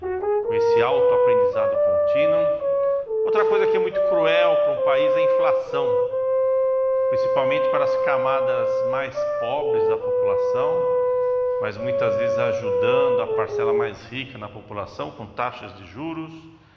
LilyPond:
\new Staff \with { instrumentName = "horn" } { \time 4/4 \tempo 4 = 138 fis'8 gis'8 ais'4 b'4. cis''8 | d''2 cis''4 a'4~ | a'4 d''2 c''4~ | c''4 b'4 c''2~ |
c''1~ | c''4 d''4 a'4 b'4~ | b'2. cis''4~ | cis''4 b'4. a'8 gis'4 | }